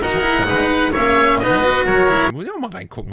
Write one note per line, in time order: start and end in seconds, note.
0.00 0.45 D#4
0.00 0.21 F#4
0.00 0.46 A#4
0.00 0.94 F#5
0.21 0.44 E4
0.45 0.91 G#3
0.45 0.91 D#4
0.45 0.91 B4
0.91 1.42 A#3
0.91 1.42 C#4
0.91 1.37 C#5
0.91 1.39 E5
1.39 1.86 B3
1.39 1.63 D#4
1.39 1.86 B4
1.39 1.84 D#5
1.63 2.08 F#4
1.85 2.30 F#3
1.85 2.30 A#4
1.85 2.30 C#5
2.08 2.30 E4